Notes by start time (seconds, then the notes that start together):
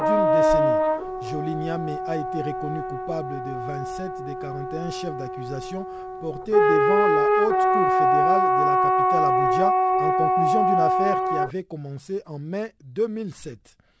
0.00 D#4
0.99 F#4
6.51 G#4
7.49 F#4